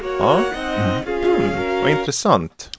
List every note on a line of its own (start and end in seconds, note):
0.00 0.52 A#3
0.00 0.51 F#4
0.00 0.53 C#5
0.00 1.05 F#5
0.51 1.03 C4
0.51 1.03 D#4
0.51 1.05 D#5
1.03 2.06 C#4
1.03 1.54 F4
1.03 1.57 G#4
1.03 2.06 F5
1.54 2.05 F#4
1.54 2.06 A#4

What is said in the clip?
Ja. Mm. Mm, vad intressant.